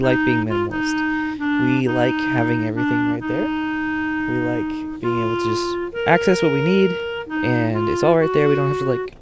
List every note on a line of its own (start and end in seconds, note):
0.01 0.46 D#4
0.47 0.69 F4
0.69 1.37 D#4
1.37 1.82 D4
1.84 2.73 D#4
2.73 3.18 D4
3.18 5.00 D#4
5.01 5.92 F4
5.92 7.26 A#4
7.26 7.71 D#4
7.71 8.16 F4
8.18 9.09 F#4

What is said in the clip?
like being minimalist. We like having everything right there. We like being able to just access what we need, and it's all right there. We don't have to like